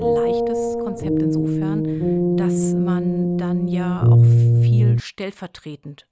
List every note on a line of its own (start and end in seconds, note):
0.00 1.00 A#3
1.01 2.00 D#3
2.00 4.00 F3
4.01 5.00 A#2